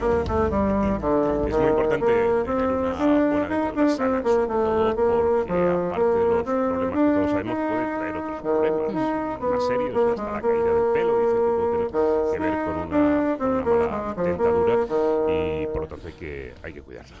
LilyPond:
\new Staff \with { instrumentName = "bassoon" } { \time 4/4 \tempo 4 = 121 ais8 a8 g4 d4 dis4 | ais4 c'4 d'4 dis'8 d'8 | c'8 ais8 a4 ais4 f4 | ais4 c'4 d'4 dis'4~ |
dis'4 dis4 dis'4 b4 | ais8 gis8 ais2. | dis4 dis'4 d'4 c'8 ais8 | gis8 f8 ais4 dis2 | }